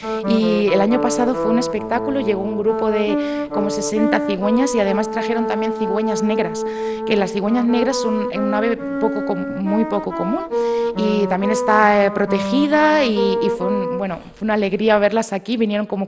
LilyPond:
\new Staff \with { instrumentName = "bassoon" } { \time 4/4 \tempo 4 = 137 a8 g8 f8 e8 d4 e4 | a,2 a4 d'4 | d4 d'4 b4 a4~ | a1~ |
a4 gis8 a8 b4 c'4 | cis'2 dis'4 e'4 | ais4 fis4 b4 gis4 | g4 gis4 ais4 b4 | }